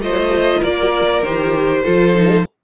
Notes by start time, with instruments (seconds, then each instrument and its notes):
0.00 cello A3, viola F4, violin C5 D#5
0.59 cello A#3, violin A#4 D5
1.22 cello D#3, viola G4, violin C5
1.83 cello F3, viola F4, violin A4
2.14 viola D#4